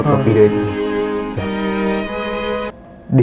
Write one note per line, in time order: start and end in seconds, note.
0.00 0.67 G#2
0.00 1.37 C4
0.00 1.37 D#4
0.06 1.36 G#4
0.68 1.35 G#3
1.36 2.04 G3
1.36 2.05 D#4
1.36 2.04 A#4
1.36 2.70 D#5
2.04 2.70 G#3
2.04 2.70 G#4
2.04 2.70 B4